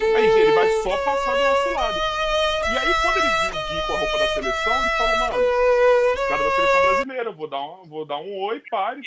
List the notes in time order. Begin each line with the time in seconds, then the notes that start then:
0.00 A4
0.89 C#5
1.77 D#5
2.62 E5
3.53 D#5
4.42 E5
5.31 B4
6.16 C#5